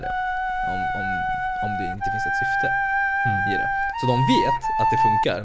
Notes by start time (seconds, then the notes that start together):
0.00 F#5
2.00 G5
3.92 A#5
4.61 A5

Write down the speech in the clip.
det? Om, om, om det inte finns ett syfte Mm. i det. Så de vet att det funkar